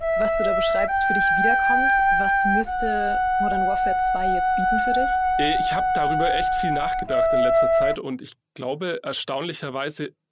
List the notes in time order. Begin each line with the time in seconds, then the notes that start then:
0.00 E5
0.87 G5
2.64 F#5
7.07 E5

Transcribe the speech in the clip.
was du da beschreibst, für dich wiederkommt. Was müsste Modern Warfare 2 jetzt bieten für dich? Äh, ich habe darüber echt viel nachgedacht in letzter Zeit und ich glaube erstaunlicherweise